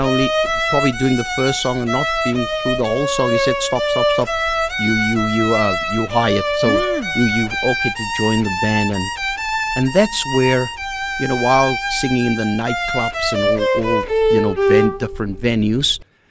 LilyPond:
\new Staff \with { instrumentName = "violin" } { \time 4/4 \tempo 4 = 128 dis''4 e''4 fis''2 | e''4 dis''4 cis''2 | d''4 e''4 fis''4 e''4~ | e''4 d''2 fis''4 |
g''4 ais''4 a''4 ais''8 g''8 | a''4 ais''2 g''4~ | g''2. f''4 | e''8 d''8 c''8 b'8 a'4 g'4 | }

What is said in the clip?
only probably doing the first song and not being through the whole song. He said, "Stop, stop, stop! You you you uh you hired, so you you okay to join the band," and and that's where you know while singing in the nightclubs and all all you know ven- different venues.